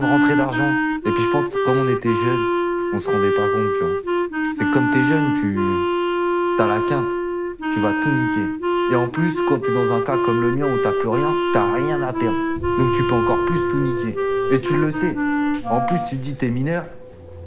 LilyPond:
\new Staff \with { instrumentName = "clarinet" } { \time 4/4 \tempo 4 = 119 d'4 dis'4 f'4 g'4 | f'2 g'2 | f'8 dis'8 d'2 f'4~ | f'2. dis'4~ |
dis'4 f'4 dis'8 f'8 g'4 | f'4 g'4 f'2 | e'4 f'2. | g'4 f'8 dis'8 d'4 ais4 | }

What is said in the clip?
de rentrées d'argent. Et puis je pense que comme on était jeunes, on se rendait pas compte, tu vois. C'est comme t'es jeune, tu as la quinte, tu vas tout niquer. Et en plus, quand t'es dans un cas comme le mien où t'as plus rien, t'as rien à perdre. Donc tu peux encore plus tout niquer. Et tu le sais. En plus, tu te dis t'es mineur,